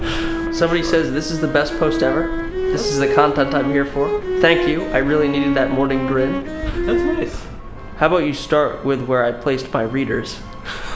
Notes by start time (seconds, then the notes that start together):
0.00 E4
1.11 D#4
1.69 E4
2.51 F#4
2.80 G#4
3.35 C#4
3.93 G#4
4.22 F#4
4.48 F4
4.77 D#4
5.07 C#4
5.89 C4
6.16 C#4
6.44 D#4
6.74 F4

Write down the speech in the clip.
Somebody says, This is the best post ever. This is the content I'm here for. Thank you. I really needed that morning grin. That's nice. How about you start with where I placed my readers?